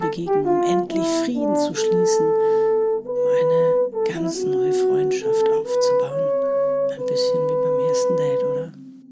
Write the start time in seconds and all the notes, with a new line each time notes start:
0.00 A4
0.25 G4
0.44 F4
0.89 E4
1.34 D4
1.74 A4
3.05 B4
3.92 A4
4.15 E4
4.34 F#4
5.21 A4
5.65 B4
6.08 C#5
6.97 B4